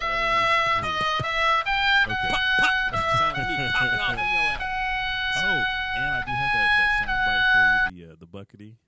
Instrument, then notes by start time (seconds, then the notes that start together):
oboe
0.00 E5
0.82 D#5
1.22 E5
1.65 G5
2.09 F#5
2.92 E5
3.33 F#5
4.16 G#5
4.59 F#5
6.26 G#5
7.07 F#5